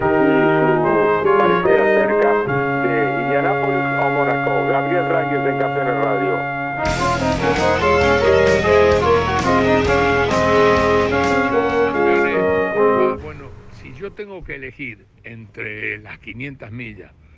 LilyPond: <<
  \new Staff \with { instrumentName = "trumpet" } { \time 4/4 \tempo 4 = 146 ais'2 c''4 cis''4 | dis''4 c''4 f''2~ | f''1~ | f''1~ |
f''2 fis''4 f''4 | dis''2 cis''4 dis''4 | f''4 dis''2 f''4 | fis''4 f''4 dis''2 | }
  \new Staff \with { instrumentName = "horn" } { \time 4/4 g'2 gis'2 | ais'4 gis'2.~ | gis'1~ | gis'1~ |
gis'2 ais'8 c''8 cis''4~ | cis''4 c''4 ais'4 gis'4~ | gis'1 | ais'4 f'4 ais'4 gis'8 fis'8 | }
  \new Staff \with { instrumentName = "trombone" } { \time 4/4 dis'2. f'4 | dis'2 cis'2~ | cis'1~ | cis'1~ |
cis'8 dis'8 f'8 dis'8 cis'8 dis'8 f'8 cis'8 | ais'4 gis'4 f'8 fis'8 f'8 dis'8 | cis'4 c'2 cis'4~ | cis'2. c'4 | }
  \new Staff \with { instrumentName = "tuba" } { \time 4/4 dis2 gis4 g8 f8 | g4 gis4 cis2~ | cis1~ | cis1~ |
cis4 cis'8 c'8 ais4 gis4 | g4 gis4 ais4 c'4 | cis'4 gis2 cis'8 c'8 | ais4 gis4 fis4 gis4 | }
>>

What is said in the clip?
y su parecer acerca de Indianápolis o Mónaco. Gabriel Reyes en Campeones Radio. Campeones, ¿cómo les va? Bueno, si yo tengo que elegir entre las 500 millas